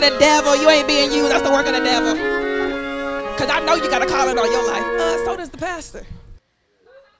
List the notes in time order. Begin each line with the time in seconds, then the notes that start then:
0.00 G#3 G#4 C5 D#5
1.06 A#3 C#4 F#5
1.12 A#4
1.62 C4 D#4
2.15 C#4 F4 G#4 F5
2.42 F#4
2.69 G#4 C#5
3.23 G#3 D#5
3.79 F#4 C5
4.28 A#3 F4 A#4 C#5